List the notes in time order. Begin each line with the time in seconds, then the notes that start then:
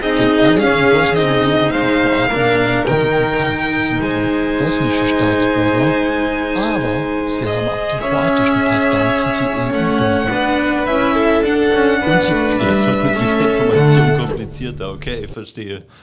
0.00 C4 D#4 G#4 D#5
0.58 C#4 F5
1.14 C4 D#4 D#5
1.70 G#3 C5 F5
2.27 A#3 D4 A#4
2.85 D#3 D#4 G5
4.00 G#3 C5 G#5
7.43 G#4 D#5
8.00 C#4 C#5 E5
9.70 A3 C#4 F#5
10.29 B3 D4 B4
10.86 C#4 E4 E5
11.13 A4
11.42 D4 F#5
11.73 C#4
12.00 B3 B4
12.30 A3
12.58 G3 E5
13.15 A3 C#4 A4
13.71 D3 A3 F#5